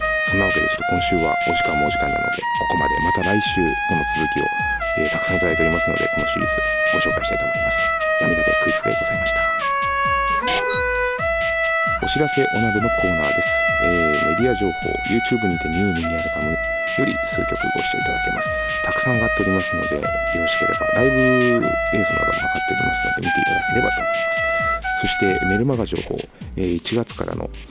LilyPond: \new Staff \with { instrumentName = "trumpet" } { \time 4/4 \tempo 4 = 75 dis''4 f''2 ais''4 | gis''2 e''2 | dis''4 e''4 dis''4 e''4 | cis''4 b'4 e''4 fis''4 |
e''2 fis''2 | e''2 fis''4 dis''4~ | dis''4 e''4 dis''4 e''4 | fis''4 g''8 fis''8 e''4 fis''4 | }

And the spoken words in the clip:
そんなわけでちょっと今週はお時間もお時間なのでここまでまた来週この続きを、えー、たくさんいただいておりますのでこのシリーズご紹介したいと思います。闇鍋クイズでございました。お知らせお鍋のコーナーです、えー、メディア情報 YouTube にてニューミニアルバム より数曲ご視聴いただけます。たくさん上がっておりますのでよろしければライブ映像なども上がっておりますので見ていただければと思います。そしてメルマガ情報、えー、1月からの